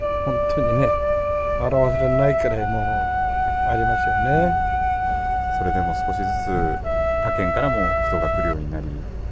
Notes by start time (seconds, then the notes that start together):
0.00 D5
1.69 E5
2.54 F#5
6.83 E5